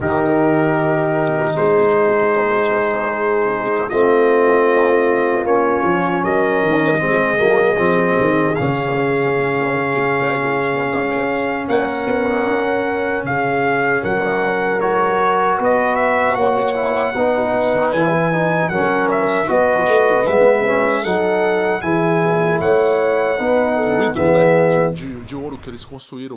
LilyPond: <<
  \new Staff \with { instrumentName = "trumpet" } { \time 4/4 \tempo 4 = 77 ais'2 c''2~ | c''4 dis''2 cis''4 | dis''2. f''4~ | f''2. fis''4~ |
fis''4 f''4 fis''4 cis''4 | dis''8 e''8 fis''2 gis''4 | fis''8 e''8 dis''4 e''4 fis''4 | gis''4 fis''2 e''4 | }
  \new Staff \with { instrumentName = "horn" } { \time 4/4 g'2 gis'2~ | gis'4 f'2. | ais'4 gis'2.~ | gis'2. ais'4~ |
ais'4 gis'4 ais'2 | b'4 cis''4 b'2 | ais'4 b'2 a'4 | gis'4 cis''4 b'8 a'8 gis'4 | }
  \new Staff \with { instrumentName = "trombone" } { \time 4/4 dis'1~ | dis'4 c'2 cis'4~ | cis'4 c'8 ais8 c'4 cis'4~ | cis'1~ |
cis'2. fis'4~ | fis'4. e'8 dis'4 e'8 dis'8 | cis'4 fis'4 b8 cis'8 dis'4 | e'2 dis'4 b4 | }
  \new Staff \with { instrumentName = "tuba" } { \time 4/4 dis2 gis2~ | gis4 a2 ais8 f8 | fis8 dis8 gis8 fis8 f8 dis8 cis4~ | cis2 cis'4 ais8 b8 |
cis'4 cis4 fis2 | b4 ais4 b4 e4 | fis4 b8 a8 gis4 fis4 | e4 a4 b4 e4 | }
>>